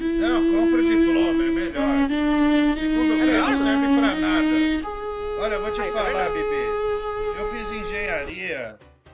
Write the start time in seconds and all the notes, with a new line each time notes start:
0.00 E4
1.75 C#4
2.09 D4
2.76 D#4
3.44 C#4
4.12 D#4
4.83 G#4